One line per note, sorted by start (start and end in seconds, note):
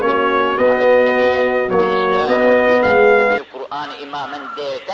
0.00 0.56 A#3
0.00 0.57 C#4
0.00 2.81 F#4
0.00 0.57 C#5
0.57 1.70 B3
0.57 1.68 B3
0.57 1.69 D#5
1.68 2.24 F#3
1.68 2.27 A#3
1.68 2.26 C#5
2.27 2.83 B3
2.27 3.38 B3
2.27 2.82 D#5
2.81 3.38 G#3
2.81 3.37 G#4
2.81 3.38 F5